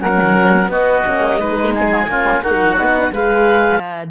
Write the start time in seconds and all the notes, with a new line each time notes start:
0.00 F#3 C#4 A#4 F#5
0.68 B3 F#4 D#5
1.06 A#3 C#4
1.39 G#3 D#4 B4
1.74 G#4 G#5
2.07 A#3 C#4 F4
2.41 D#4 F#4 A#4 F#5
2.76 B3 D#4
3.11 G#3 G#4 B4 F5